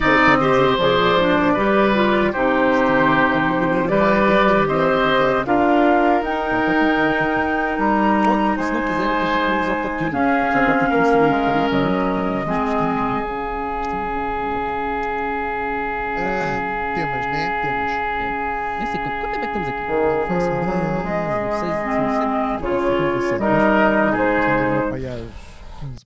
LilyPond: <<
  \new Staff \with { instrumentName = "flute" } { \time 4/4 \tempo 4 = 77 dis''4 d''2 c''4~ | c''4 d''4 dis''4 f''4 | g''2 ais''4 gis''4~ | gis''4 f''2 dis''4~ |
dis''4 f''2.~ | f''1~ | f''2. dis''4~ | dis''4 cis''4 dis''4 c''4 | }
  \new Staff \with { instrumentName = "oboe" } { \time 4/4 d''8 c''4. b'4 g'4~ | g'4 b'4 c''4 ais'4~ | ais'2. c''4~ | c''4 gis'4 ais'2 |
gis'1~ | gis'1~ | gis'1~ | gis'2 ais'4 gis'4 | }
  \new Staff \with { instrumentName = "clarinet" } { \time 4/4 dis'8 g'8 gis'8 d'8 g'8 f'8 dis'4~ | dis'4 g'2 f'4 | dis'1~ | dis'4 cis'2. |
c'4 cis'2.~ | cis'1~ | cis'1 | c'4 f'4 dis'2 | }
  \new Staff \with { instrumentName = "bassoon" } { \time 4/4 c'4 f4 g4 c4~ | c4 g4 c'4 d'4 | dis'2 g4 gis4~ | gis4 cis'8 c'8 ais8 gis8 fis4 |
gis4 cis2.~ | cis1~ | cis4. dis8 f8 fis8 gis4~ | gis4 cis4 g4 gis4 | }
>>